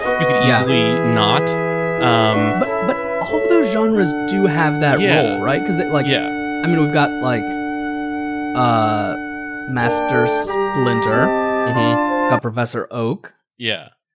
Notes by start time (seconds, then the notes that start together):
0.00 B3 F#4 B4 D#5
0.65 E3 G#4 E5
1.97 E4
2.32 D4 F#4
2.62 C#4 E4 A4
2.93 B4
3.28 A3 A4 C#5
3.92 D4 D5 F#5
9.78 A#3 D4 G5
10.12 A3
10.44 G3 G4 A#5
11.10 C4 D#5 A5
11.74 D4 F4 D5
12.08 C5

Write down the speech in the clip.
you could Yeah. easily not. Um, But but all of those genres do have that Yeah. role, right? Because like yeah, I mean we've got like uh Master Splinter, hmm got Professor Oak, yeah,